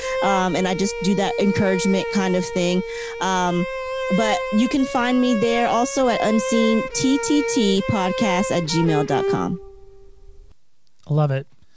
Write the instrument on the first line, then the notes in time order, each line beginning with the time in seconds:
violin
0.00 C5
0.47 A#4
3.46 C5
4.76 C#5
6.03 C5
6.90 A#4
7.78 C5
8.68 A#4
8.86 G#4
9.08 G4